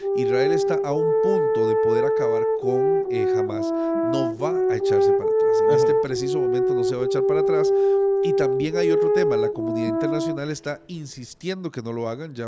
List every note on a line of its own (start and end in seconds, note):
0.00 0.87 G4
0.87 2.61 A4
2.61 3.04 G4
3.04 3.48 F#4
3.48 4.35 E4
4.38 4.78 F#4
4.78 5.20 G4
5.20 6.07 A4
6.09 6.96 F#4
6.97 8.69 G4
8.69 9.53 G#4
9.53 10.40 E4